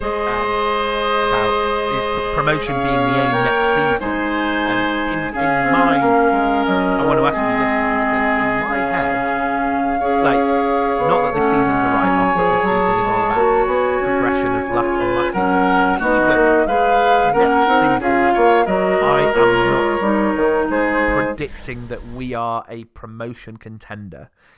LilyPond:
<<
  \new Staff \with { instrumentName = "flute" } { \time 4/4 \tempo 4 = 90 dis''1 | f''4 g''4 gis''2 | f''2 dis''2~ | dis''4 f''2.~ |
f''4 fis''4 gis''4 a''4~ | a''8 gis''2~ gis''8 fis''4 | dis''4 f''4 fis''4 f''4 | dis''4 cis''2 c''4 | }
  \new Staff \with { instrumentName = "oboe" } { \time 4/4 c''1 | cis''2 c''2 | gis'4 ais'2 gis'4~ | gis'2. cis''4~ |
cis''1~ | cis''2~ cis''8 b'8 ais'4 | fis'4 b'4 ais'4 gis'8 cis''8 | ais'2. gis'4 | }
  \new Staff \with { instrumentName = "clarinet" } { \time 4/4 gis'1~ | gis'4 ais'4 dis'2 | cis'2. c'4~ | c'4 cis'2 gis'4~ |
gis'4 cis'4. gis'4. | fis'2 f'4 cis'4 | dis'4 gis'4 cis'8 dis'8 f'4 | fis'4 f'4 dis'2 | }
  \new Staff \with { instrumentName = "bassoon" } { \time 4/4 gis1 | cis'4 ais4 gis2 | cis'8 c'8 ais8 gis8 fis8 dis8 gis4~ | gis4 cis2 cis'4~ |
cis'8 b8 a8 gis8 fis8 f8 fis8 gis8 | ais8 b8 cis'4 cis4 fis4 | b8 ais8 gis4 ais8 c'8 cis'8 ais8 | fis8 gis8 ais8 gis8 g8 dis8 gis4 | }
>>